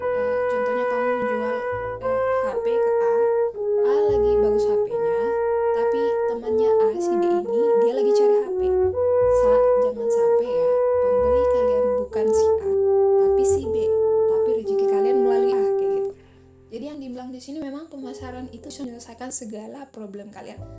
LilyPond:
\new Staff \with { instrumentName = "horn" } { \time 4/4 \tempo 4 = 119 b'1 | c''4 ais'2 gis'4~ | gis'4.~ gis'16 ais'2~ ais'16~ | ais'8. a'4 f'4 ais'4 gis'16~ |
gis'8. fis'4 b'2 ais'16~ | ais'8. b'2.~ b'16 | a'4 g'2 a'4~ | a'4 g'2. | }